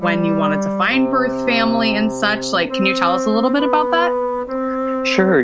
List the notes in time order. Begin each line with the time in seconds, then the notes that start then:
0.00 G3
0.88 C3
2.68 C4
3.57 B3
4.47 C4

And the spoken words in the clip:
when you wanted to find birth family and such. Like can you tell us a little bit about that? Sure.